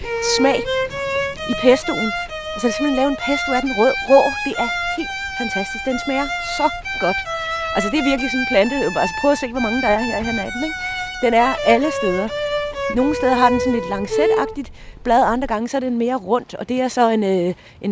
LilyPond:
\new Staff \with { instrumentName = "violin" } { \time 4/4 \tempo 4 = 132 ais'4. c''8 cis''4 dis''4 | f''4 dis''2 f''4 | g''4 gis''4 f''4 g''4~ | g''4 f''2 g''4 |
e''4. f''8 g''4 a''4~ | a''4 g''4 a''8 g''8 fis''4~ | fis''4 e''8 d''8 cis''4 d''4 | cis''8 b'2~ b'8 a'4 | }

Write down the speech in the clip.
smag i pestoen. Altså simpelthen lave en pesto af den rød, rå, det er helt fantastisk. Den smager så godt. Altså det er virkelig sådan en plante. Altså prøv at se, hvor mange der er her i den. Ikke? Den er alle steder. Nogle steder har den sådan lidt lancetagtigt blad, andre gange så er den mere rundt, og det er så en, øh, en